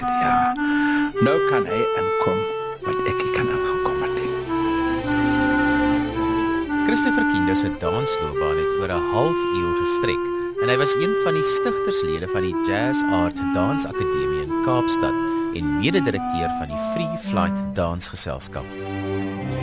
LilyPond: \new Staff \with { instrumentName = "clarinet" } { \time 4/4 \tempo 4 = 108 b4 d'4 g'4 a'4~ | a'4 fis'2. | e'4 d'2 e'4 | d'2 a'4 g'4 |
f'2. g'4~ | g'2 fis'8 e'8 d'4 | cis'4 fis'4 e'2 | d'8 cis'8 b4 a4 g4 | }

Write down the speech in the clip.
het ja. Nou kan hy inkom wat ek kan aangekom het. Christopher Kindo se dansloopbaan het oor 'n half eeu gestrek en hy was een van die stigterslede van die Jazz Art Dansakademie in Kaapstad en mede-direkteur van die Free Flight Dansgeselskap.